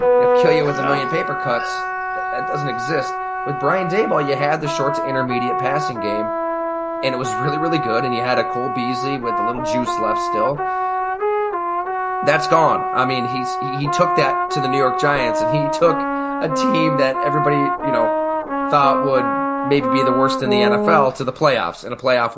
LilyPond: \new Staff \with { instrumentName = "trombone" } { \time 4/4 \tempo 4 = 91 b4 fis'2.~ | fis'2. e'4 | fis'4 e'2 fis'4~ | fis'2 f'8 dis'8 f'4 |
fis'4 gis'8 f'8 fis'2~ | fis'4 f'4 fis'4 dis'4 | cis'4 c'4 f'4 dis'4 | cis'8 c'8 cis'4 c'4 gis4 | }